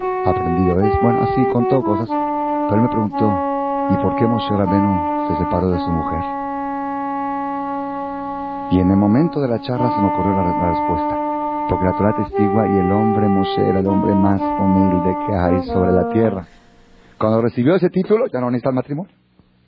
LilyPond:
\new Staff \with { instrumentName = "saxophone" } { \time 4/4 \tempo 4 = 117 fis'4. g'4. fis'8 e'8 | d'2 cis'2~ | cis'4 d'2 cis'4~ | cis'1~ |
cis'2. d'4~ | d'1 | g'2. dis'4 | d'2 c'8 ais4. | }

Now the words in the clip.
ha aprendido es. Bueno, así contó cosas. Pero él me preguntó, ¿y por qué Moshe Rabenu se separó de su mujer? Y en el momento de la charla se me ocurrió la, respuesta. Porque la Torah testigua y el hombre Moshe era el hombre más humilde que hay sobre la tierra. Cuando recibió ese título ya no necesita el matrimonio.